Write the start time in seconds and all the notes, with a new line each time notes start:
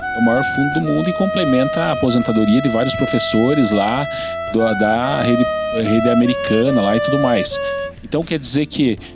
0.00 F#5
0.83 D#5
2.06 E5
4.57 F#5
4.99 D#5
5.83 E5
6.23 C#5
6.65 D5
7.50 C#5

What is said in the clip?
o maior fundo do mundo e complementa a aposentadoria de vários professores lá do- da rede, rede americana lá e tudo mais. Então quer dizer que